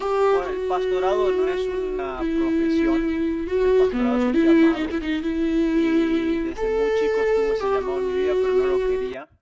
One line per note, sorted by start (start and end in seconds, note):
0.00 0.42 G4
0.42 2.16 F#4
2.19 3.47 E4
3.47 3.90 F#4
3.92 4.34 B3
4.34 4.75 E4
4.75 4.86 D#4
4.91 5.01 E4
5.01 5.22 D#4
5.22 6.53 E4
6.56 7.60 A4
7.60 7.81 G4
7.81 9.11 F#4